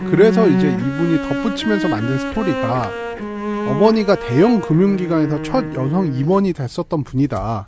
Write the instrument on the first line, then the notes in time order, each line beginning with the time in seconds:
cello
0.00 F#3
0.80 C#4
1.59 D#4
1.98 C#4
2.35 C4
2.77 A#3
3.19 G#3
3.94 A#3
4.74 D#3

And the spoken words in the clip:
그래서 이제 이분이 덧붙이면서 만든 스토리가 어머니가 대형 금융기관에서 첫 여성 임원이 됐었던 분이다.